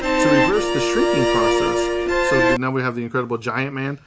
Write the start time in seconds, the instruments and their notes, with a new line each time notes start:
0.00 cello C4, viola D#4, violin C5 A5
0.51 cello A#3, viola F4, violin D5 A#5
2.06 cello F4, violin C5 A5
2.32 viola E4